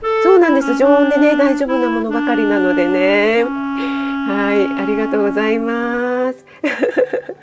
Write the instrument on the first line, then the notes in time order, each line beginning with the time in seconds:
clarinet
0.02 A4
0.39 E4
0.60 C#4
0.81 D4
1.65 E4
2.06 D4
3.36 C#4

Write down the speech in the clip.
そうなんです。常温でね、大丈夫なものばかりなのでね。はい。ありがとうございます。